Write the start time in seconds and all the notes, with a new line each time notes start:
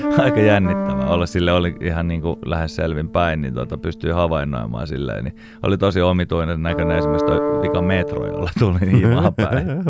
0.00 D4
0.63 G3
1.23 A3
6.66 D3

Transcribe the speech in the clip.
aika jännittävää. Olla sille oli ihan niinku lähes selvin päin, niin tota, pystyy havainnoimaan silleen. Niin oli tosi omituinen näköinen esimerkiksi toi vika metro, jolla tuli himaa päin.